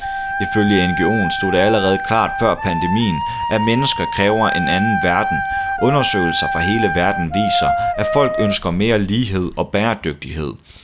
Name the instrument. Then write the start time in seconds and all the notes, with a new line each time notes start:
flute
0.00 G5
2.57 A5
2.99 A#5
4.28 G5
5.78 F5
5.98 G5
7.30 F5
7.93 D#5